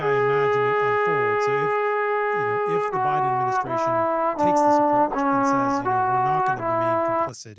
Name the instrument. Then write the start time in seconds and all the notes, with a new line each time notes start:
trombone
0.00 G#4
2.92 F#4
3.66 E4
4.36 D4
5.14 C#4
5.84 F#4
6.58 E4